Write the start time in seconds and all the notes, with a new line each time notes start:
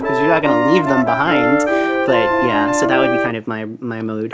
0.00 C#4 E4 A4 A5
0.41 D4 F4 D5 A#5
0.82 C#4 E5 A5
1.05 E4 G5
1.26 D4 A4 D5 F5
1.66 E4 G4 G5
1.87 C5
2.07 F4 A5
2.29 E4
2.48 D4 D5 A#5
2.67 A5
2.81 E4
2.90 G4 G5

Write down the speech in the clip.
Because you're not gonna leave them behind but yeah so that would be kind of my my mode.